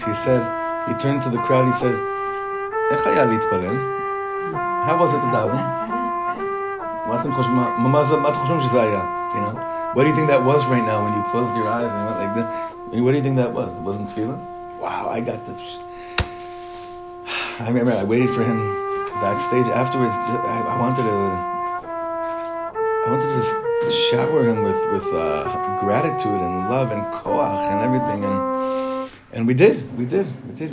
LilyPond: \new Staff \with { instrumentName = "trombone" } { \time 4/4 \tempo 4 = 66 e'4. f'8 g'4 a'4 | g'4 f'4 e'8 f'8 g'8 e'8 | f'2~ f'8 e'8 f'4~ | f'4 e'4 f'2~ |
f'1 | g'4 f'2. | e'4 a'4 ais'4 a'8 g'8 | fis'4. e'8 d'4 c'4 | }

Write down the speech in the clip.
He said, he turned to the crowd, he said, איך היה להתפלל? How was it to daven? מה אתם חושבים, מה אתם חושבים שזה היה? You know? What do you think that was right now when you closed your eyes and you went like this? What do you think that was? It wasn't tefillah? Wow, I got the... I remember I waited for him backstage afterwards. I, I wanted to... I wanted to just shower him with, with uh, gratitude and love and koach and everything and... And we did, we did, we did.